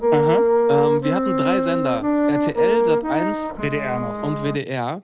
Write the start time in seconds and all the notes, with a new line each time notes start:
0.00 A#3
1.00 C4
2.00 D4
2.55 A#3
3.02 D#4
3.57 G#3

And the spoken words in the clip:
Aha. Ähm, wir hatten drei Sender: RTL, Sat1 WDR noch. und WDR.